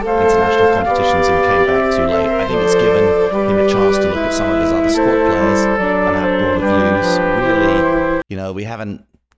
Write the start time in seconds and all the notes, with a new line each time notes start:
0.00 A3 A4 C5 F5
0.84 B3 G4 D5
1.66 C4 E5
2.09 A4 C5
2.29 A#4
2.48 F3 A4 D5
3.30 G3 G4 B4
4.14 G#3 E4 E5
4.93 A3 A4 C5
5.37 G3
5.77 F#3 D4 D5
6.21 C5
6.58 G3 G4 B4
7.00 F3
7.39 E3 E4 C5